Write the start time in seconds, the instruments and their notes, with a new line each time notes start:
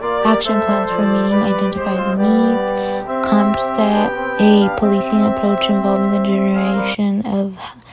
0.00 bassoon A#3, trombone F4, clarinet D5, flute D5
0.21 trombone G4
0.44 bassoon A3, trombone A4, flute C5, clarinet E5
0.65 bassoon G3
0.88 bassoon F3, clarinet D5
1.28 bassoon G3, trombone G4, flute B4
1.75 bassoon G#3, clarinet C5, flute C5
1.94 flute C4, trombone F4
2.16 bassoon G3, trombone B3, flute G4, clarinet D5
3.06 trombone C4, bassoon C4, clarinet E5
3.90 bassoon B3, trombone D4, clarinet G5
4.14 trombone C4
4.35 trombone D4
4.60 clarinet F5
4.80 trombone C4, bassoon C4, clarinet E5
6.51 bassoon G#3, flute G#4, clarinet F5
6.72 bassoon G3, flute A#4